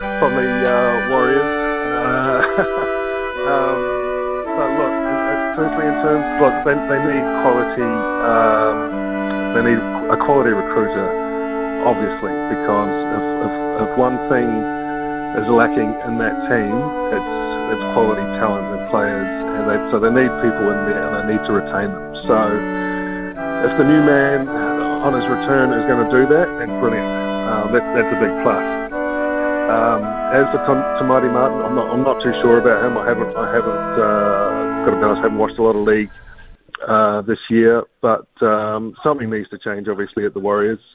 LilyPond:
<<
  \new Staff \with { instrumentName = "flute" } { \time 4/4 \tempo 4 = 54 g''4 fis''4 e''4 d''4 | e''4 fis''4 e''4 d''4 | e''2. fis''4~ | fis''1 |
e''2 d''2~ | d''4 e''4 fis''2 | e''2 d''4 e''8 d''8 | cis''4 b'2 a'4 | }
  \new Staff \with { instrumentName = "oboe" } { \time 4/4 d''2 b'2 | a'8 g'8 fis'8 gis'8 a'8 g'8 fis'4 | b'4 a'2.~ | a'2. b'4~ |
b'4 a'8 e'8 fis'2 | a'4 g'4 fis'8 g'8 a'8 fis'8 | b'4 a'8 g'8 fis'4 e'4~ | e'4 fis'4 e'2 | }
  \new Staff \with { instrumentName = "clarinet" } { \time 4/4 b'4 a'4 g'4 fis'4 | e'4 a8 b8 cis'4 d'4~ | d'2 cis'4 d'4~ | d'1~ |
d'4 cis'4 a2 | d'4 cis'4 d'2~ | d'4 cis'4 d'4 b4 | a4. gis16 fis16 gis4 cis'4 | }
  \new Staff \with { instrumentName = "bassoon" } { \time 4/4 g4 d'4 e'4 b4 | cis'4 d'4 a4 b8 a8 | g4 a2 d4~ | d2 d'8 cis'8 b8 a8 |
g4 a4 d2 | fis4 e4 d8 e8 d4 | g4 a4 b4 gis4 | a4 d4 e4 a,4 | }
>>